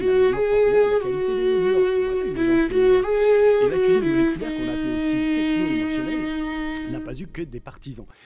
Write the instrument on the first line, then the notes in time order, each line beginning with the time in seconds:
viola
0.00 F#4
0.32 G#4
1.00 F#4
2.36 E4
2.70 F#4
3.02 G#4
3.70 F#4
4.02 E4
4.41 D#4